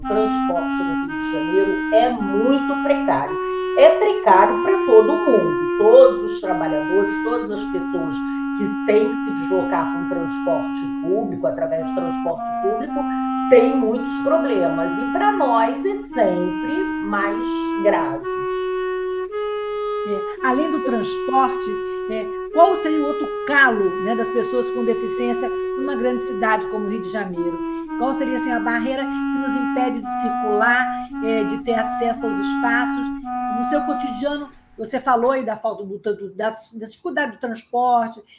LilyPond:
\new Staff \with { instrumentName = "clarinet" } { \time 4/4 \tempo 4 = 56 c'8 cis'8 dis'4 cis'4 fis'4 | f'2 dis'4 cis'4~ | cis'2. c'8 ais8 | c'4 cis'2 dis'4 |
e'4 fis'4 gis'4 fis'4~ | fis'4 gis'4 fis'2~ | fis'4. e'8 dis'4 cis'4 | b4 cis'8 b8 cis'4 b4 | }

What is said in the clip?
O transporte no Rio de Janeiro é muito precário. É precário para todo mundo, todos os trabalhadores, todas as pessoas que têm que se deslocar com transporte público, através de transporte público, tem muitos problemas. E para nós é sempre mais grave. É, além do transporte, é, qual seria o outro calo né, das pessoas com deficiência numa grande cidade como Rio de Janeiro? Qual seria assim, a barreira que nos impede de circular, é, de ter acesso aos espaços? No seu cotidiano, você falou aí da falta do, do, da, da dificuldade do transporte,